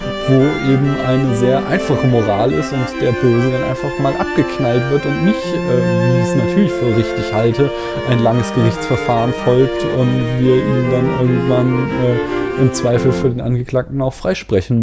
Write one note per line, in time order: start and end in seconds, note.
0.00 0.20 G3
0.00 0.20 B3
0.00 2.91 G4
0.00 0.39 D5
0.20 0.38 A3
0.20 0.40 C4
0.38 0.59 B3
0.38 0.61 D4
0.38 0.80 F5
0.61 0.82 G3
0.61 0.84 B3
0.84 1.25 C4
0.84 1.24 C4
0.84 1.26 E5
1.24 1.66 G3
1.24 1.66 B3
1.24 2.49 D5
1.66 2.08 A3
1.66 2.08 C4
2.09 2.49 B3
2.09 2.51 D4
2.49 3.11 C4
2.49 2.72 C4
2.49 2.69 E5
2.71 2.93 D4
2.71 2.91 F5
2.91 3.09 E4
2.91 4.16 C5
2.91 3.74 G5
3.09 3.31 D4
3.09 3.30 F4
3.31 3.52 E4
3.31 3.52 G4
3.54 3.74 C4
3.54 3.75 E4
3.75 5.00 F4
3.75 3.97 F4
3.75 4.58 A5
3.97 4.17 E4
4.17 4.37 D4
4.17 4.99 D5
4.37 4.58 C4
4.58 4.98 A#3
4.58 5.41 G5
4.98 5.40 C4
4.98 5.42 E4
4.98 7.48 C5
5.41 6.68 F3
5.41 8.34 F4
5.41 6.66 A5
6.68 7.51 A3
6.68 7.51 F5
7.48 7.93 A#3
7.48 10.61 A#4
7.48 8.31 D5
7.93 8.35 G#3
8.31 8.55 G3
8.31 8.73 G4
8.31 8.72 D#5
8.55 8.73 F3
8.73 8.94 D#3
8.73 9.36 G#4
8.73 9.16 F5
8.95 9.16 D3
9.16 9.37 D#3
9.16 9.57 D#5
9.37 9.54 G3
9.37 9.58 G4
9.54 9.75 A#3
9.54 10.00 F4
9.54 9.97 D5
9.78 9.99 G#3
9.97 10.20 G3
9.97 10.73 D#4
9.97 10.39 D#5
10.22 10.41 D#3
10.41 10.82 G#3
10.41 11.03 C5
10.64 10.84 G#4
10.73 10.83 F4
10.82 11.23 E3
10.82 11.66 C4
10.82 11.25 G4
11.03 11.24 A#4
11.25 11.46 F3
11.25 11.87 F4
11.25 11.66 G#4
11.48 11.68 D#3
11.66 11.88 D3
11.66 11.88 A#3
11.66 12.08 A#4
11.88 12.08 C3
11.88 12.09 C4
11.88 12.04 E4
12.04 12.49 A#2
12.04 12.50 D4
12.04 12.66 F4
12.04 12.28 A4
12.28 12.91 G4
12.50 12.92 C3
12.50 12.81 C4
12.73 12.89 E4
12.81 12.91 A#3
12.89 13.34 F2
12.89 13.33 A3
12.89 13.31 C4
12.89 13.35 F4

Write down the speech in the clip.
wo eben eine sehr einfache Moral ist und der Böse dann einfach mal abgeknallt wird und nicht, äh, wie ich es natürlich für richtig halte, ein langes Gerichtsverfahren folgt und wir ihn dann irgendwann äh, im Zweifel für den Angeklagten auch freisprechen